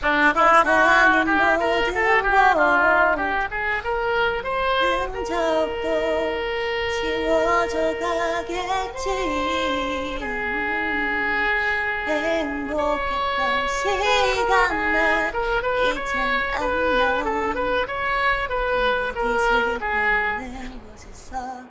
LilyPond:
\new Staff \with { instrumentName = "oboe" } { \time 4/4 \tempo 4 = 94 d'8 e'8 fis'4 g'8 ais'8 a'8 g'8 | f'4 g'8 gis'8 ais'4 c''4 | ais'1~ | ais'2 c''2 |
gis'1 | cis''2 b'8 ais'8 gis'4 | ais'8 b'8 cis''4 b'4 a'8 b'8 | cis''4 b'4 ais'4 gis'4 | }